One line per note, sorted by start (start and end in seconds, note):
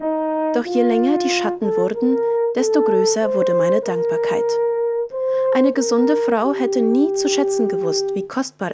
0.00 0.63 D#4
0.64 1.60 F4
1.61 1.93 A4
1.93 2.55 A#4
2.55 3.19 A4
3.21 3.82 C5
3.82 5.09 A#4
5.10 5.74 C5
5.74 6.38 A#4
6.41 8.30 G4